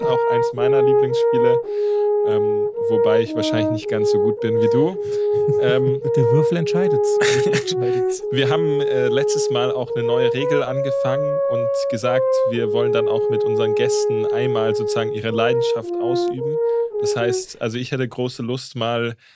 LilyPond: \new Staff \with { instrumentName = "horn" } { \time 4/4 \tempo 4 = 110 ais'4 gis'4 ais'4 gis'4~ | gis'4 ais'4 dis'4 gis'4 | ais'4 gis'2 ais'4 | gis'2 fis'4 gis'4~ |
gis'2 ais'4 b'8 cis''8~ | cis''2 c''4 gis'4~ | gis'1 | ais'4 f'4 ais'4 gis'8 fis'8 | }